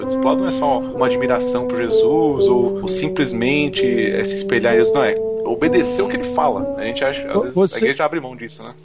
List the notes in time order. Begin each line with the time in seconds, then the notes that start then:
0.01 C4
0.93 B3
1.87 A3
2.37 G3
2.82 F#3
3.75 G3
4.68 A3
5.63 B3
6.58 C#4